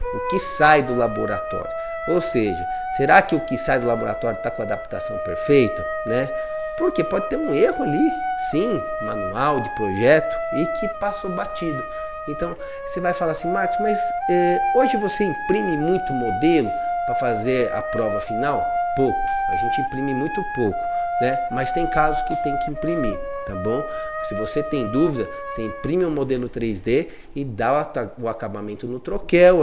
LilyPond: \new Staff \with { instrumentName = "flute" } { \time 4/4 \tempo 4 = 74 b'8 cis''8 dis''4 e''4 fis''4 | e''2 dis''2~ | dis''4 e''8 fis''4 dis''4 gis''8~ | gis''8 e''4 dis''2 cis''8~ |
cis''8 f''4 g''4 gis''4 fis''8~ | fis''8 f''4 dis''4 f''4 g''8~ | g''8 gis''4 f''4 fis''4 f''8 | dis''8 cis''8 dis''2 cis''4 | }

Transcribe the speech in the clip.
O que sai do laboratório. Ou seja, será que o que sai do laboratório está com a adaptação perfeita, né? Porque pode ter um erro ali, sim, manual de projeto e que passou batido. Então você vai falar assim, Marcos, mas eh, hoje você imprime muito modelo para fazer a prova final? Pouco. A gente imprime muito pouco, né? Mas tem casos que tem que imprimir, tá bom? Se você tem dúvida, você imprime um modelo 3D e dá o acabamento no troquel